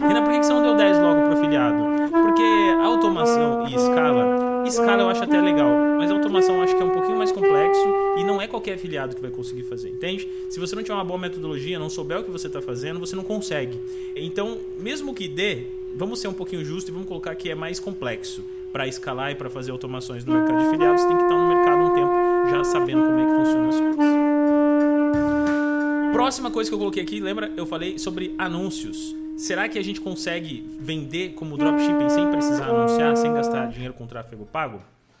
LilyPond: \new Staff \with { instrumentName = "saxophone" } { \time 4/4 \tempo 4 = 57 d'2 e'4 ais8 b8~ | b8 ais8 d'4 fis'4 g'4 | fis'1~ | fis'1~ |
fis'2.~ fis'16 dis'8 f'16~ | f'4.~ f'16 dis'4 d'4~ d'16~ | d'4 dis'2.~ | dis'2 d'4 ais4 | }